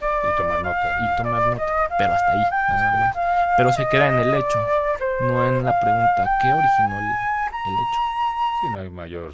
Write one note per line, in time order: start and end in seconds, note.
0.01 0.63 D5
0.63 1.23 F5
1.23 1.55 D5
1.57 1.89 D#5
1.89 2.50 F5
2.50 3.12 G5
3.13 3.76 F5
3.76 4.34 D#5
4.34 4.97 D5
4.99 5.62 C5
5.62 6.24 F5
6.24 6.86 G5
6.86 7.49 G#5
7.51 8.75 A#5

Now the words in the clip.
Y tomar nota. y tomar nota pero hasta ahí, nada más. Pero se queda en el hecho, no en la pregunta, ¿qué originó el, el hecho? Sí, no hay mayor.